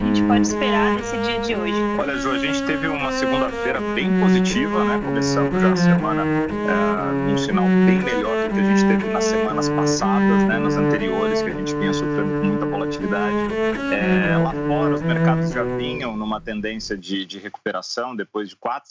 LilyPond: \new Staff \with { instrumentName = "cello" } { \time 4/4 \tempo 4 = 120 gis,4 gis4 ais4 gis4 | cis'2 c'4 ais8 gis8 | fis4 gis4 cis4 fis8 f8 | dis4 gis4 cis4 fis4 |
b8 a8 g4 a4 d4 | g4 d4 a4 d4~ | d2 gis4 a8 cis'8 | fis8 e8 d4 e4 b,4 | }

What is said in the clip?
gente pode esperar desse dia de hoje. Olha, Ju, a gente teve uma segunda-feira bem positiva, né? Começando já a semana é, num sinal bem melhor do que a gente teve nas semanas passadas, né? Nas anteriores, que a gente vinha sofrendo com muita volatilidade. É, lá fora, os mercados já vinham numa tendência de, de, recuperação depois de quatro